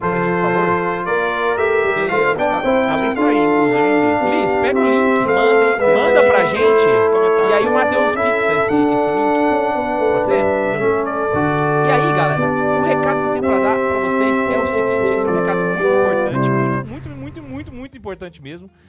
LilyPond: <<
  \new Staff \with { instrumentName = "trumpet" } { \time 4/4 \tempo 4 = 114 c''2 d''4 e''4 | f''8 g''4. f''2~ | f''4 e''4 f''4 e''4~ | e''8 c''4 cis''4 d''4 e''8~ |
e''8 fis''2. e''8~ | e''4 d''2.~ | d''4. e''2~ e''8~ | e''4 d''2 c''4 | }
  \new Staff \with { instrumentName = "horn" } { \time 4/4 a'2 ais'2 | c''8 d''8 c''8 ais'8 a'2 | g'2 a'4 b'4~ | b'8 a'2~ a'8 gis'8 a'8~ |
a'2~ a'8 b'4.~ | b'8 a'2. g'8~ | g'1 | a'2 g'8 f'8 e'4 | }
  \new Staff \with { instrumentName = "trombone" } { \time 4/4 f'2. g'4 | f'8 d'8 e'4 f'4 d'4~ | d'4 c'2 b4~ | b8 e'2 d'4 e'8~ |
e'8 d'2.~ d'8~ | d'8 cis'4 fis'2 d'8~ | d'4. c'2~ c'8~ | c'2 b4 g4 | }
  \new Staff \with { instrumentName = "tuba" } { \time 4/4 f2 ais4 a8 g8 | a8 b8 c'4 d'2 | b4 c'4 a4 gis4~ | gis8 a2 b4 cis'8~ |
cis'8 d'4. cis'8 b8 a8 g8~ | g8 a4 d2 b8~ | b4. c'2 b8 | a8 g8 f4 g4 c4 | }
>>